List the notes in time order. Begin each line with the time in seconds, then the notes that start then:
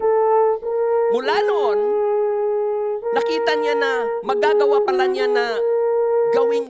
0.00 A4
0.62 A#4
1.23 G#4
3.02 A#4
4.25 G#4
4.85 F#4
5.15 G#4
5.45 A#4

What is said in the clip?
Mula noon, nakita niya na magagawa pala niya na gawing